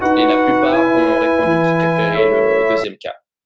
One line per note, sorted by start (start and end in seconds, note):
0.00 0.71 D#4
0.00 0.71 F#4
0.00 2.13 B4
0.00 0.72 F#5
0.71 1.43 E4
0.71 2.84 E4
0.71 2.14 G#5
1.43 2.14 E3
2.13 2.84 A3
2.13 2.84 C#5
2.13 2.84 E5